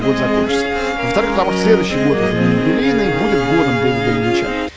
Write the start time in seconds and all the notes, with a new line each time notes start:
0.00 G#3 C4 G#4 D#5
0.46 C#4 F5
0.73 C4
0.95 A#3 A#4
1.20 G#3
1.42 F#3 D#5
1.88 G#3 C4 G#4
2.09 F#3 A#3
2.33 F3 C4
2.60 D#3
2.82 C#3 C#4 F5
3.05 D#3
3.29 C#3
4.01 D#4
4.22 C#4 F4
4.45 C4 D#4